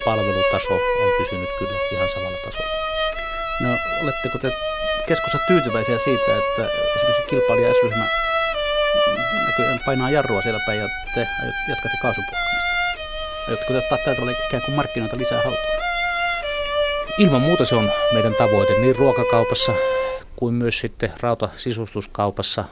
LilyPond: \new Staff \with { instrumentName = "violin" } { \time 4/4 \tempo 4 = 95 cis''4 b'4 cis''2 | dis''4 e''2 dis''4 | e''4 cis''4. d''4 b'8~ | b'8 e''4 d''4 e''4 fis''8~ |
fis''4. g''2 f''8~ | f''8 dis''2.~ dis''8 | d''8 dis''8 f''4 d''4 dis''4 | d''4 c''4 b'4 c''4 | }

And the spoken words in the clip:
palvelutaso on pysynyt kyllä ihan samalla tasolla. No oletteko te keskussa tyytyväisiä siitä, että esimerkiksi kilpailija S-ryhmä näköjään painaa jarrua siellä päin ja te jatkatte kaasun polkemista? Aiotteko te ottaa tällä tavalla ikään kuin markkinoita lisää haltuun? Ilman muuta se on meidän tavoite niin ruokakaupassa kuin myös sitten rautasisustuskaupassa,